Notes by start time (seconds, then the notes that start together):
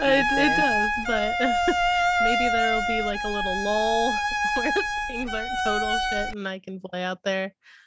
0.00 G#5
1.05 F5
3.13 G#5
5.27 F#5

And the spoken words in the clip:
it, it does, but maybe there will be like a little lull where things aren't total shit and I can fly out there.